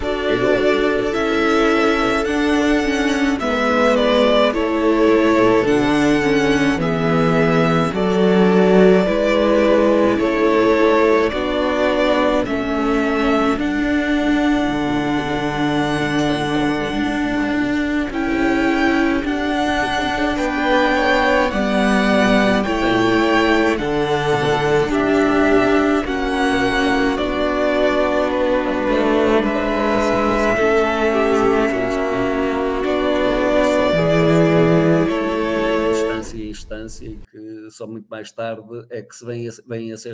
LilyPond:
<<
  \new Staff \with { instrumentName = "violin" } { \time 4/4 \tempo 4 = 53 d''4 e''4 fis''4 e''8 d''8 | cis''4 fis''4 e''4 d''4~ | d''4 cis''4 d''4 e''4 | fis''1 |
g''4 fis''4 g''4 fis''4 | g''4 fis''4 e''4 fis''4 | d''4 b'4 e''2~ | e''4 d''2 cis''4 | }
  \new Staff \with { instrumentName = "violin" } { \time 4/4 a'2. b'4 | a'2 gis'4 a'4 | b'4 a'4 fis'4 a'4~ | a'1~ |
a'2 b'8 cis''8 d''4 | cis''4 a'4 g'4 fis'4~ | fis'2 b'4 a'8 g'8 | fis'2 gis'4 a'4 | }
  \new Staff \with { instrumentName = "viola" } { \time 4/4 fis'4 e'4 d'8 cis'8 b4 | e'4 d'8 cis'8 b4 fis'4 | e'2 d'4 cis'4 | d'1 |
e'4 d'2 b4 | e'4 d'2 cis'4 | d'2. cis'4~ | cis'4 d'4 e'2 | }
  \new Staff \with { instrumentName = "cello" } { \time 4/4 d'4 cis'4 d'4 gis4 | a4 d4 e4 fis4 | gis4 a4 b4 a4 | d'4 d2 d'4 |
cis'4 d'4 b4 g4 | a4 d4 d'4 ais4 | b4. a8 gis4 a4 | ais4 b4 e4 a4 | }
>>